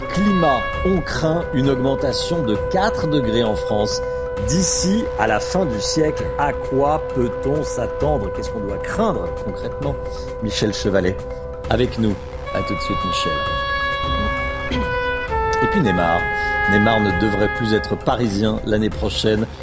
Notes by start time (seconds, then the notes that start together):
0.00 C#5
1.13 B4
12.45 C#5
14.72 B4
15.29 A4
15.84 G#4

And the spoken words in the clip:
climat. On craint une augmentation de 4 degrés en France d'ici à la fin du siècle. À quoi peut-on s'attendre? Qu'est-ce qu'on doit craindre concrètement? Michel Chevalet, avec nous. A tout de suite, Michel. Et puis Neymar. Neymar ne devrait plus être parisien l'année prochaine.